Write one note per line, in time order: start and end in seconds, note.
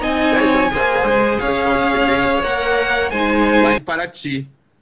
0.00 0.70 C4
0.00 0.69 D#4
0.00 0.36 D#5
0.00 1.39 G#5
0.36 0.70 C#5
0.70 1.03 A#3
0.70 2.43 G#4
0.70 1.40 C5
1.03 1.37 G#3
1.39 2.43 C#4
1.39 3.11 C#5
1.39 2.42 F5
2.43 3.11 A#3
2.43 3.12 A#4
2.43 3.10 F#5
3.10 3.78 G#3
3.10 3.78 D#4
3.10 3.78 C5
3.10 3.78 G#5